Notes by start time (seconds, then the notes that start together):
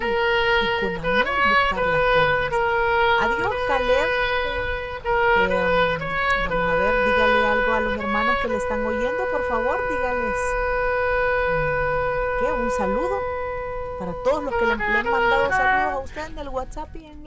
0.00 A#4
1.02 B4
1.25 C#5
1.76 B4
2.51 A#4
3.50 B4
5.04 A#4
5.49 B4
5.99 C#5
6.49 B4
7.98 C#5
8.47 B4
14.50 A#4
14.79 G#4
15.04 A#4
15.49 F#4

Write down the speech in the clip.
Y, y con amor buscar las formas. Adiós, Caleb. Em, vamos a ver, dígale algo a los hermanos que le están oyendo, por favor, dígales. Eh, ¿Qué? ¿Un saludo? Para todos los que le, han mandado saludos a usted en el WhatsApp y en